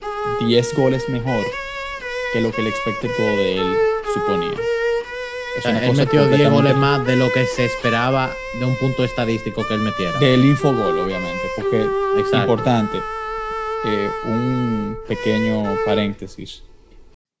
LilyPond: \new Staff \with { instrumentName = "viola" } { \time 4/4 \tempo 4 = 119 gis'4 ais'4. b'8 cis''4 | b'4 cis''4 b'4 a'4 | gis'4 ais'4 b'2 | a'4 gis'4 b'4 c''8 d''8 |
c''2. d''4~ | d''4 g'4 c''4 g'4~ | g'4 a'2.~ | a'2 b'4 a'4 | }